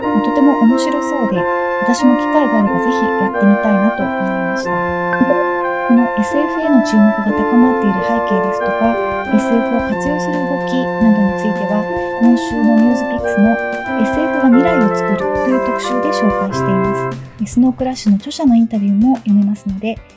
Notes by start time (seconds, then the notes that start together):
0.00 D4 F4 A#4 A#5
0.66 C4 E4 C5
1.34 F4 A5
1.97 D4 D5 A#5
2.65 C4 A4 A5
3.31 A#3 D5 G5
3.96 C4 E4 C5
4.63 F3 F4 A5
5.29 F4
5.63 G5
5.96 A5
6.30 E4
6.61 D4 E4 E5
6.92 C#4
7.26 D4 F4 A4
7.61 C4
7.95 A#3 D5
8.28 A3
8.58 A#3 G5
8.92 G3
9.25 C4 E4 C5
9.90 F3 F4 A5
11.89 F4
12.21 E4
12.53 D4 D5
12.87 C4
13.20 A#3 G5
13.84 C4 E4 C5
14.52 F3 A4 F5
14.89 E5
15.18 G3 D4 D5
15.50 E4 C5
15.82 F4 B4 D5
16.49 C3 E4 G4 C5